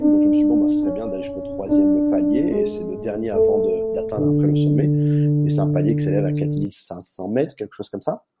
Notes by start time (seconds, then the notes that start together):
0.00 D4
0.82 C#4
1.68 D4
2.50 G#3
3.32 A3
4.16 D3